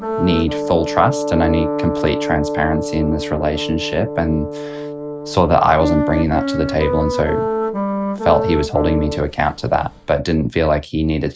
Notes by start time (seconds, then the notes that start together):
0.00 A3
0.45 D3
5.78 D4
6.28 C#4
6.78 B3
7.24 A3
7.72 G3
8.18 A3
8.72 D3